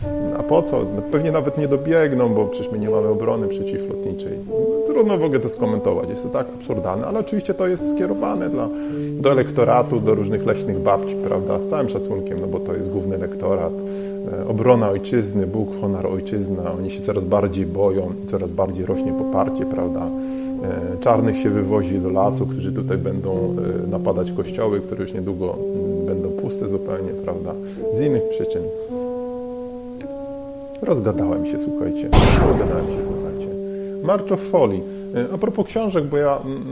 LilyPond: \new Staff \with { instrumentName = "tuba" } { \time 4/4 \tempo 4 = 54 d'4 cis'4 b8 a8 g4 | a4 b4 cis'4 d'4 | d4 g2.~ | g1~ |
g4 c'4. b8 c'4 | c4 f4 fis4 g4~ | g4 a4 b4 cis'4 | d'4 g2. | }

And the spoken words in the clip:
A po co? No pewnie nawet nie dobiegną, bo przecież my nie mamy obrony przeciwlotniczej. Trudno w ogóle to skomentować. Jest to tak absurdalne, ale oczywiście to jest skierowane dla, do elektoratu, do różnych leśnych babci, prawda? Z całym szacunkiem, no bo to jest główny elektorat. E, obrona ojczyzny, Bóg, honor ojczyzna, oni się coraz bardziej boją coraz bardziej rośnie poparcie, prawda? E, czarnych się wywozi do lasu, którzy tutaj będą e, napadać kościoły, które już niedługo będą puste zupełnie, prawda? Z innych przyczyn. Rozgadałem się, słuchajcie. Rozgadałem się, słuchajcie. March of Folly. E, a propos książek, bo ja